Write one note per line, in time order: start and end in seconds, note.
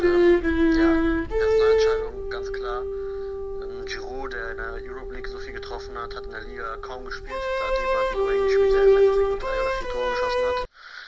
0.00 0.42 F4
0.42 1.25 E4
1.30 2.10 A4
2.10 7.30 G4
7.30 8.13 C5
8.13 9.38 G4
9.41 9.81 C5
9.81 10.65 B4